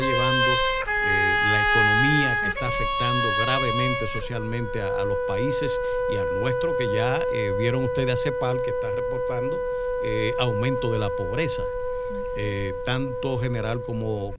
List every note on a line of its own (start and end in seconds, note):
0.00 0.85 C5
0.86 2.55 G#4
2.55 4.21 C#5
4.21 14.35 B4